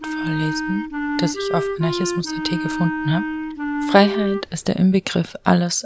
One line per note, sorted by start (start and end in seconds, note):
0.00 0.89 D#4
0.89 1.34 D4
1.34 1.78 G4
1.78 2.23 F4
2.23 3.56 D#4
3.56 3.98 D4
3.98 4.43 G4